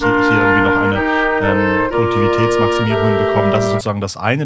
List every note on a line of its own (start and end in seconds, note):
0.00 0.94 A#3
0.00 0.93 D4
0.00 0.94 F4
0.00 1.44 A#4
0.94 1.90 D#3
0.94 1.89 D#4
0.94 1.41 G4
1.42 1.89 A4
1.42 1.91 C5
1.89 2.87 A#3
1.89 2.84 F4
1.89 3.80 A#4
1.89 2.86 D5
2.87 3.33 A3
2.87 3.81 G4
2.87 3.81 E5
3.33 3.81 G3